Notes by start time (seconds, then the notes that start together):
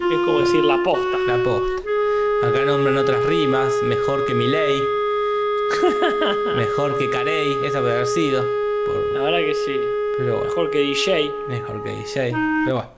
0.00 F4
0.90 F#4
1.83 G#4
12.30 D#4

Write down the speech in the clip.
Es como decir la posta. La posta. Acá nombran otras rimas. Mejor que Miley. mejor que Carey. Esa puede haber sido. Por... La verdad que sí. Pero bueno. Mejor que DJ. Mejor que DJ. Pero bueno.